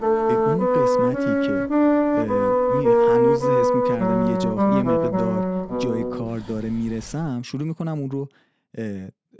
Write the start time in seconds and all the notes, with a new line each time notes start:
0.00 A3
0.57 B3
1.11 C#4
1.69 D4
2.27 B3
2.83 A#3
3.39 B3
3.99 F#3
4.55 G3
4.83 E3
5.10 F#3
5.66 B2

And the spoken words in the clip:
به اون قسمتی که هنوز حس می‌کردم یه جا یه مقدار جای کار داره می‌رسم شروع می‌کنم اون رو